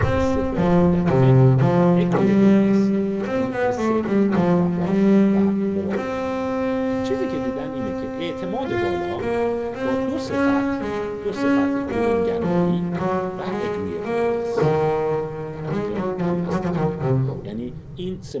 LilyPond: \new Staff \with { instrumentName = "double bass" } { \time 4/4 \tempo 4 = 111 c'4 f4 c4 f4 | g2 c'8 b8 a8 g8 | f4 g2 c'4~ | c'1 |
f'4 ais4 c'4 cis'4 | gis4 cis'4 ais4 f4 | fis4 gis4 ais4 dis4~ | dis4 gis8 fis8 f8 fis16 f16 dis8 c8 | }